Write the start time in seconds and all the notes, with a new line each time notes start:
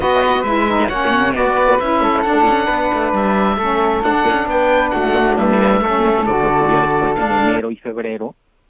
0.00 B3 F#4 B4 D#5
0.42 G#3 E4 E5
0.67 D#4
0.88 A#3 C#4 C#5 F#5
1.33 B3 F#4 B4 D5
1.79 C#4 E4 E5
2.02 A4
2.21 D4 F#5
2.44 C#4
2.65 B3 B4
2.93 A3
3.12 G3 E5
3.56 A3 C#4 A4
4.01 D4 F#5
4.28 C#4
4.46 B3 B4 G5
4.90 A3 F#4 F#5
5.37 G3 B4 E5
5.80 A3 C#4 A4
6.26 D3 F#4 D5
7.15 D4 F5